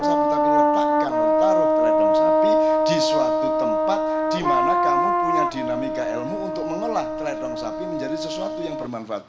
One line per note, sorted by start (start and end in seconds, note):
0.00 1.08 D4
1.08 4.41 D#4
4.43 5.53 F4
5.53 8.86 D#4